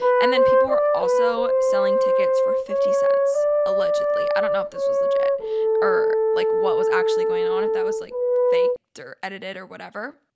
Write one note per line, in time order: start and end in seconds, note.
0.00 0.33 B4
0.33 0.67 C5
0.68 1.01 D5
1.01 1.34 B4
1.35 2.67 C5
2.67 3.34 C#5
3.34 4.69 D5
4.72 5.39 C#5
5.40 8.09 A4
8.10 8.76 B4